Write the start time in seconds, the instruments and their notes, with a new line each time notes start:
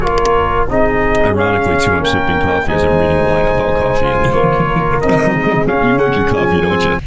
0.00 tuba A#3, trombone F4, horn A#4, trumpet C#5
0.69 tuba C4, trombone D#4, horn G#4, trumpet D#5
1.33 tuba C#4, trombone C#4, trumpet F5
2.00 tuba A#3, horn A#4, trumpet G5
2.68 tuba G#3, trombone D#4, horn C5, trumpet G#5
4.02 trombone F4
4.32 tuba A#3, trumpet C#5
4.66 horn A#4
5.00 tuba C4, trombone D#4, trumpet D#5
5.33 horn G#4
5.66 trombone C#4, tuba C#4, trumpet F5
5.98 trumpet F#5
6.35 tuba F3, trumpet G#5
6.67 trombone C4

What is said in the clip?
Ironically, too, I'm sipping coffee as I'm reading a line about coffee in the book. you like your coffee, don't you?